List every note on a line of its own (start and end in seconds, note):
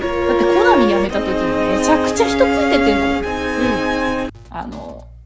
0.00 1.10 A#3
0.00 1.08 F4
0.00 1.07 A#4
0.00 1.08 C#5
1.09 2.16 C4
1.09 2.14 D#4
1.09 4.29 G#4
1.09 2.16 D#5
2.14 3.21 C#4
2.14 3.23 C#4
2.14 3.22 F5
3.22 4.29 C4
3.22 4.29 D#4
3.22 4.29 G#5